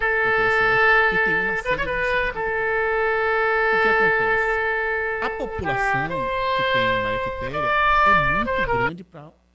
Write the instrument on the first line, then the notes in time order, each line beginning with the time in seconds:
oboe
0.00 A4
1.64 B4
1.77 C#5
1.86 B4
2.35 A4
5.63 G4
6.09 C5
7.53 D5
8.45 C5
8.67 A#4